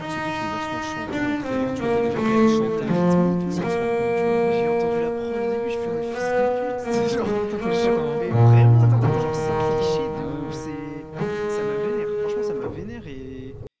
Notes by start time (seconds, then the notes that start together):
0.00 D#4
1.11 D4
1.43 C4
1.79 A#3
2.17 A3
2.88 F3
3.63 A#3
6.14 B3
6.84 A#3
7.25 G#3
7.60 A#3
8.32 A#2
9.05 D#3
11.19 G#3